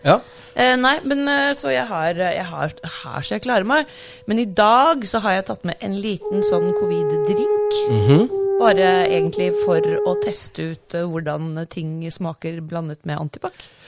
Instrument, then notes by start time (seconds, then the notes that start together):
horn
0.00 B4
6.21 G#4
8.28 G4
9.33 G#4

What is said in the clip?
Ja. Eh, nei, men eh, så jeg har, jeg har her så jeg klarer meg. Men i dag så har jeg tatt med en liten sånn covid-drink. Mhm. Bare egentlig for å teste ut eh, hvordan ting smaker blandet med antibac.